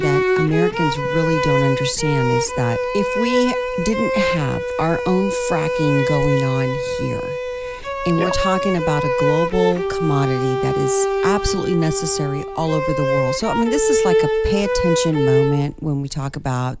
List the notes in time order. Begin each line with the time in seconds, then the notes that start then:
0.00 F#4
0.51 G#4
0.72 A#4
0.96 B4
1.98 A#4
2.47 B4
3.91 C5
4.39 B4
7.83 C#5
8.77 B4
9.51 A4
9.76 G4
12.66 C5
13.43 A#4
13.65 A4
14.63 B4
15.14 A4